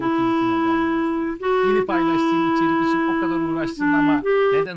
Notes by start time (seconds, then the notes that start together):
0.00 E4
1.39 F#4
1.86 E4
3.75 D4
4.21 G4